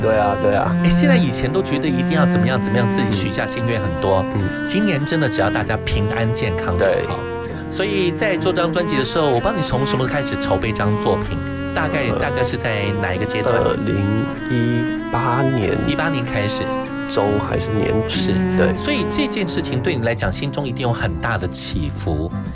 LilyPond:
\new Staff \with { instrumentName = "cello" } { \time 4/4 \tempo 4 = 96 c'4 f4 c4 f4 | g4 c'2 d'4 | dis'4 a2 ais4 | dis2 gis8 ais8 c'8 gis8 |
cis'4 gis4 cis'4. b8 | ais4 b4 cis'4 dis'4 | e'4 cis'4 c'4 cis'4 | a4 fis4 gis4 cis4 | }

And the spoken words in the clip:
对啊，对啊。哎，现在以前都觉得一定要怎么样怎么样，自己许下心愿很多。嗯，今年真的只要大家平安健康就好。所以在做这张专辑的时候，我帮你从什么开始筹备这张作品？大概大概是在哪一个阶段？二零一八年，一八年开始。中还是年底？是对，所以这件事情对你来讲，心中一定有很大的起伏，